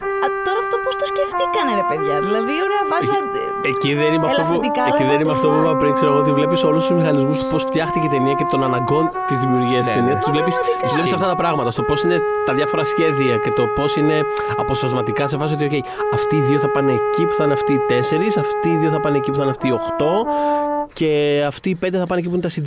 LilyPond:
\new Staff \with { instrumentName = "trombone" } { \time 4/4 \tempo 4 = 92 g'2 f'4 g'4~ | g'2 e'4 d'4 | c'1 | f'2 fis'2~ |
fis'2 gis'2~ | gis'2.~ gis'8 fis'8~ | fis'8 gis'2.~ gis'8~ | gis'2 e'4 d'4 | }